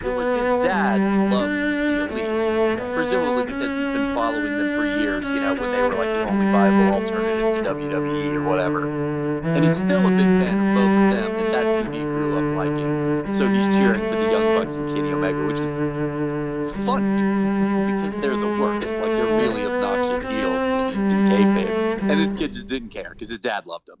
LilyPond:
\new Staff \with { instrumentName = "cello" } { \time 4/4 \tempo 4 = 86 b4 g4 d'4 a4 | b4 cis'4 d'4. cis'8 | b8 a8 g4 a4 d4~ | d4. e8 fis4 g4 |
a4 d2 g4 | a4 d2. | g2 gis4 a4 | b4 c'4 g4 a8 g8 | }